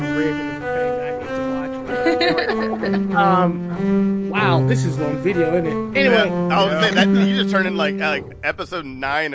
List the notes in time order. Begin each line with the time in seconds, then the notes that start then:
0.00 D4
0.61 B3
1.24 C4
1.88 B3
2.49 A3
2.82 G3
3.12 F3
3.76 G3
4.38 C3
4.97 C4
5.33 B3
5.64 A3
5.93 G3
6.24 F3
6.87 G3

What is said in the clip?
of Raven is a thing that I need to watch. But um, wow, this is on video, isn't it? Anyway, Yeah, I was Yeah. say that you just turned in like like episode nine